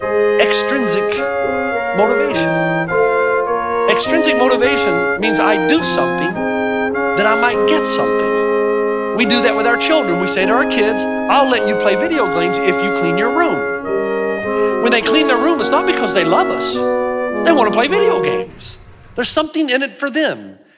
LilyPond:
<<
  \new Staff \with { instrumentName = "trumpet" } { \time 4/4 \tempo 4 = 104 dis''2 f''2 | g''4 f''4 cis''4 dis''4 | f''4 g''4 gis''4 g''4 | f''4 dis''2. |
f''2 gis''2 | fis''4 f''2. | dis''2 cis''4 fis''4 | e''4 d''2 cis''4 | }
  \new Staff \with { instrumentName = "horn" } { \time 4/4 c''2 cis''2~ | cis''4 c''4 ais'4 gis'4~ | gis'4 ais'4 f'4 gis'4~ | gis'1~ |
gis'1 | c''4 gis'2. | ais'4 gis'8 fis'8 e'4 fis'4~ | fis'2 f'4 fis'4 | }
  \new Staff \with { instrumentName = "trombone" } { \time 4/4 gis'2. ais'4 | dis'4 f'2 dis'4 | cis'4 ais4 c'4 dis'4 | cis'4 c'2. |
cis'2 dis'2~ | dis'4 cis'2.~ | cis'4 c'4 cis'2~ | cis'4 b4 gis4 ais4 | }
  \new Staff \with { instrumentName = "tuba" } { \time 4/4 gis2 cis'8 c'8 ais8 gis8 | e4 a4 ais4 c'4 | cis'4 dis'4 f4 c'4 | cis'4 gis2. |
cis'2 c'2 | gis4 cis'2. | g4 gis4 a4 ais4~ | ais4 b2 fis4 | }
>>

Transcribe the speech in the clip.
extrinsic motivation. Extrinsic motivation means I do something that I might get something. We do that with our children. We say to our kids, I'll let you play video games if you clean your room. When they clean their room, it's not because they love us, they want to play video games. There's something in it for them.